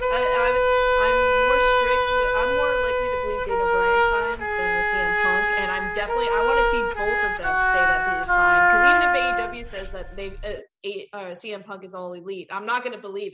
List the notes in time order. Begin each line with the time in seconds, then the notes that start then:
0.00 B4
3.48 A#4
4.40 G#4
6.08 A#4
6.95 G#4
7.42 F#4
8.26 F4